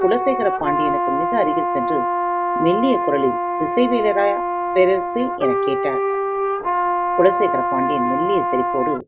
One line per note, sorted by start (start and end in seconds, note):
0.00 0.60 F#4
0.62 5.40 F4
5.40 6.60 G4
6.63 9.01 F4